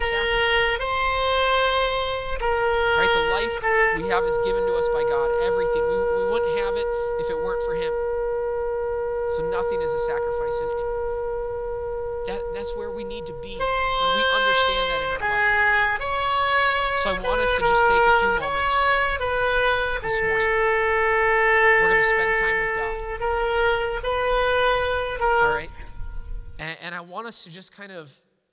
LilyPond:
\new Staff \with { instrumentName = "oboe" } { \time 4/4 \tempo 4 = 75 ais'4 c''2 ais'4~ | ais'8 a'8 ais'2.~ | ais'1~ | ais'1~ |
ais'4 c''2 gis'4 | cis''4. b'8 ais'4 cis''4 | b'4 a'2.~ | a'4 ais'4 b'4. ais'8 | }